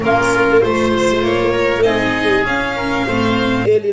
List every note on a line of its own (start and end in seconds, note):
0.00 0.60 A#3
0.00 0.62 C#4
0.00 0.60 F4
0.00 0.62 A#4
0.60 1.22 A3
0.60 1.83 F4
0.60 1.52 C5
0.60 1.23 C5
1.22 1.82 A#3
1.22 1.82 C#5
1.52 1.82 A#4
1.82 2.43 C4
1.82 2.44 D#4
1.82 2.76 G#4
1.82 2.43 D#5
2.43 3.05 C#4
2.43 3.08 C#4
2.43 3.66 F5
2.76 3.06 A#4
3.06 3.66 A3
3.06 3.66 C4
3.06 3.66 C5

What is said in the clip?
nosso Deus dizendo o quanto Ele